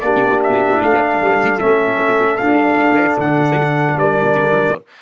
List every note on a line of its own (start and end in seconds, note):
0.00 0.80 A#3
0.00 1.60 D4
0.00 0.81 G4
0.00 0.39 D5
0.42 0.82 E5
0.81 1.21 A3
0.81 3.96 A4
0.81 1.59 F5
1.21 1.61 G3
1.59 2.39 A3
1.59 2.38 C#4
1.59 2.37 E5
2.37 3.17 D4
2.37 4.75 D4
2.37 3.16 F5
3.17 3.96 D3
3.17 3.98 F#5
3.96 4.75 G3
3.96 4.75 A#4
3.96 4.75 D5